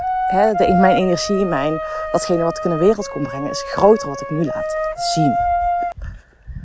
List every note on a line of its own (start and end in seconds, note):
0.00 0.49 F#5
0.53 0.99 F5
0.99 2.96 D#5
2.97 4.44 C#5
4.44 4.94 D#5
4.94 5.92 F5